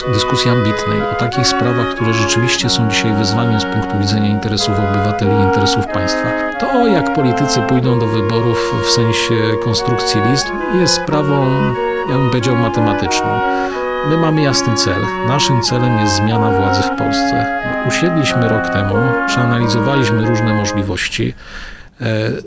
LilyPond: <<
  \new Staff \with { instrumentName = "flute" } { \time 4/4 \tempo 4 = 92 dis''4. f''8 fis''8 gis''4. | fis''2. f''4 | fis''4 dis''4 f''2 | cis''2. fis''4 |
gis''4 ais''2 gis''4 | fis''4 gis''2 ais''4 | gis''4 fis''4 f''4 dis''4~ | dis''4 cis''2 c''4 | }
  \new Staff \with { instrumentName = "oboe" } { \time 4/4 b'2 cis''8 dis''8 cis''8 gis'8 | ais'2. b'4 | ais'4 gis'4. ais'8 c''4 | ais'2. cis''4~ |
cis''16 b'8. ais'8 b'8 cis''8 dis''8 cis''8 b'8 | ais'4 dis''4 cis''2 | c''4 ais'4 gis'2 | fis'4 f'4 ais'4 gis'4 | }
  \new Staff \with { instrumentName = "clarinet" } { \time 4/4 fis'4 gis'4 fis'4 f'4 | cis'2. gis'4 | cis'4 dis'4 cis'4 c'4 | f'2. fis'4 |
f'4 fis'2 f'4 | fis'2 f'4 fis'8 f'8 | dis'4 cis'2 c'4~ | c'4 cis'4 dis'2 | }
  \new Staff \with { instrumentName = "bassoon" } { \time 4/4 b4 gis4 cis'4 cis4 | fis2. gis4 | ais4 c'4 cis'4 a4 | ais1 |
gis8 f8 fis8 gis8 ais8 b8 cis'8 d'8 | dis'8 cis'8 b4 cis'4 fis4 | gis4 ais8 c'8 cis'4 gis4 | f4 ais8 gis8 g8 dis8 gis4 | }
>>